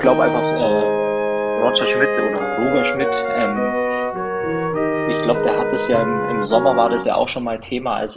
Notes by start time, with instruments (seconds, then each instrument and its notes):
0.00 tuba D#3, trombone D#4, horn A#4, trumpet G5
0.61 tuba G#3, horn C5, trumpet G#5
1.78 trombone G#4, trumpet D#5
2.38 tuba C#4, horn C#5, trumpet F5
2.68 tuba B3
2.96 tuba A#3, trombone F#4, trumpet F#5
3.25 trumpet F5
3.55 tuba B3, horn B4, trumpet D#5
4.13 tuba F#3, horn A#4, trumpet C#5
4.43 tuba E3
4.71 tuba D#3, trombone G4, trumpet D#5
5.31 tuba G#3, trombone D#4, trumpet B4
5.91 tuba C#3, trombone F4, horn G#4
6.48 tuba F#3, trombone C#4, horn F#4, trumpet A#4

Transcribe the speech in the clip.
glaube einfach, äh, Roger Schmidt oder Roger Schmidt, ähm, ich glaube, der hat es ja im, im, Sommer war das ja auch schon mal Thema, als